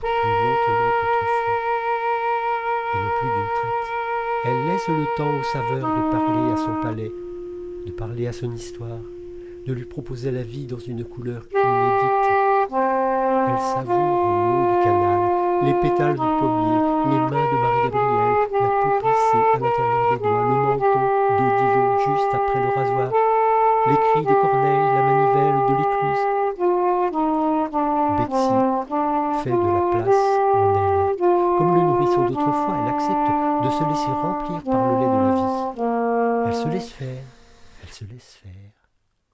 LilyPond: \new Staff \with { instrumentName = "saxophone" } { \time 4/4 \tempo 4 = 52 ais'1~ | ais'4 dis'4 f'2~ | f'2 g'4 c'4 | f'2 dis'4 ais'8 gis'8 |
g'8 a'8 ais'8 gis'8 g'2 | a'4 g'2 f'8 dis'8 | d'8 c'8 d'8 f'8 g'4 f'4 | d'2 c'4 ais4 | }